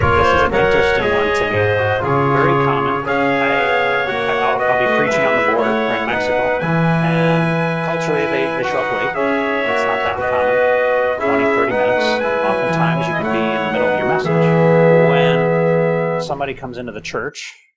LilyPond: <<
  \new Staff \with { instrumentName = "trumpet" } { \time 4/4 \tempo 4 = 118 cis''4 fis''4 dis''2 | cis''2 f''2 | fis''4 dis''4 e''4 fis''4~ | fis''4 gis''2.~ |
gis''4 fis''4 e''2 | dis''2 e''4 fis''4 | gis''2 fis''2 | e''1 | }
  \new Staff \with { instrumentName = "clarinet" } { \time 4/4 ais'8 c''8 cis''2 c''4 | gis'2 cis''2~ | cis''4 b'2 cis''4 | b'1~ |
b'2 cis''2 | b'2 gis'4 b'4~ | b'4. cis''16 dis''16 cis''4 b'8 fis'8 | gis'1 | }
  \new Staff \with { instrumentName = "trombone" } { \time 4/4 f'4 ais'4 gis'4. fis'8 | f'2 gis'2 | fis'2 e'2 | dis'4 e'2.~ |
e'4 fis'4 gis'4 fis'4~ | fis'2 e'4 dis'4 | e'2. dis'4 | b1 | }
  \new Staff \with { instrumentName = "double bass" } { \time 4/4 ais4 fis4 gis4 gis,4 | cis2 cis'4 b4 | ais4 b8 a8 gis4 a4 | b4 e2. |
e'4 dis'4 cis'4 ais4 | b2 cis'4 b8 a8 | gis8 fis8 e4 a4 b4 | e1 | }
>>